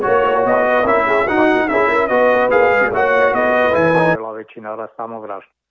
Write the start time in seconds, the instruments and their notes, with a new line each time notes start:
0.00 trombone F#4, trumpet C#5, horn C#5
0.06 tuba A#3
0.44 tuba B3, trumpet D#5
0.66 horn B4
0.84 tuba C#4, trombone E4, horn A#4, trumpet E5
1.06 horn G#4
1.25 trombone D#4, tuba D#4, horn F#4, trumpet F#5
1.68 tuba C#4, trombone E4, horn G#4, trumpet E5
1.90 horn A#4
2.07 tuba B3, trombone F#4, horn B4, trumpet D#5
2.50 tuba A#3, trombone G#4, trumpet F5
2.70 tuba G#3
2.91 tuba A#3, trombone F#4, horn C#5, trumpet F#5
3.32 tuba B3, horn B4, trumpet D#5
3.72 tuba E3, trombone E4, trumpet G#5
3.98 trombone D#4